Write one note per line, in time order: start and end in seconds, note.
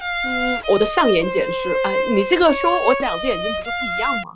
0.00 0.61 F5
0.63 1.21 D#5
1.21 2.42 C5
2.45 3.03 C#5
3.03 3.63 D#5
3.64 4.24 F5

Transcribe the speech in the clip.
嗯，我的上眼睑是啊，你这个说我两只眼睛不就不一样吗？